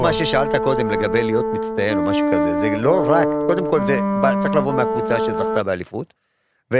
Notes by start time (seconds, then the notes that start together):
0.01 A3
1.87 D4
2.80 D3
3.75 G3
4.67 A3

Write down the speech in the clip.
מה ששאלת קודם לגבי להיות מצטיין או משהו כזה, זה לא רק, קודם כל זה צריך לבוא מהקבוצה שזכתה באליפות.